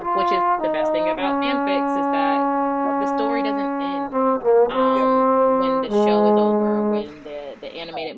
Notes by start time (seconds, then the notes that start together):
0.00 F4
0.59 D#4
1.17 C#4
4.11 C4
4.41 A#3
4.71 C4
5.87 G#3